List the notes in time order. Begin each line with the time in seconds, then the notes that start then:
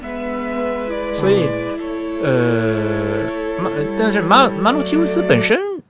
0.00 G#3 B3 B4 E5
0.87 E4 D5
1.77 A3 A4 C#5
3.77 G3
4.63 F#3 A3 D5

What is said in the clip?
所以、啊。呃，马，但是马马鲁提乌斯本身，